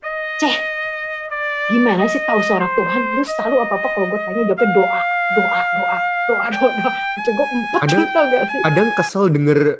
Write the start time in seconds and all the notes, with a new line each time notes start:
0.03 D#5
1.30 D5
1.97 D#5
2.59 C5
3.26 D#5
4.57 F5
6.52 G5
7.17 G#5
7.86 G5
8.48 G#5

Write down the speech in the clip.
Ceh gimana sih tahu suara Tuhan? Lu selalu apa apa kalau gue tanya jawabnya doa doa doa doa doa doa. Sampai gue empet Kadang- tau gak sih? Kadang kesel denger